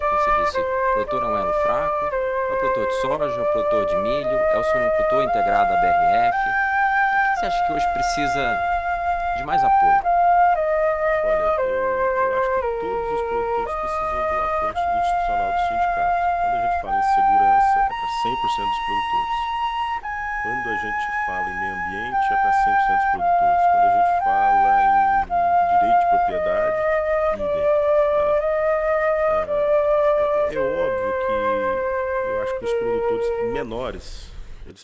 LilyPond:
\new Staff \with { instrumentName = "flute" } { \time 4/4 \tempo 4 = 57 d''8 c''8 d''4 c''4 d''4 | dis''4 f''4 g''4 f''4~ | f''4 g''8 f''8 dis''4 c''4 | ais'4 dis''4 f''2 |
g''4 ais''2 gis''4~ | gis''4 g''4 f''4 g''4 | f''4 dis''4 d''4 dis''4 | d''4 c''2 ais'4 | }